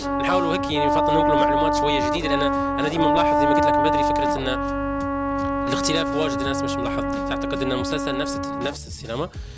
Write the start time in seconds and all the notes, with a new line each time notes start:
0.00 C#4
0.74 D4
2.20 C#4
2.94 D4
4.41 C#4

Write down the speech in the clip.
نحاولوا هيك يعني نفضل ننقلوا معلومات شوية جديدة لأن أنا ديما ملاحظ زي ما قلت لك من بدري فكرة إن الاختلاف واجد الناس مش ملاحظ تعتقد إن المسلسل نفس نفس السينما.